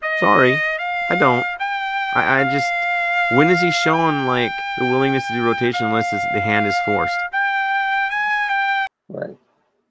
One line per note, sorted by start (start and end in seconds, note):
0.01 0.78 D#5
0.78 1.57 F5
1.59 2.37 G5
2.37 3.93 F5
3.93 5.71 G5
5.72 7.30 F5
7.32 8.10 G5
8.10 8.49 G#5
8.49 8.87 G5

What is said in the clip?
Sorry, I don't. I, I just when is he showing like the willingness to do rotation unless the hand is forced? Right.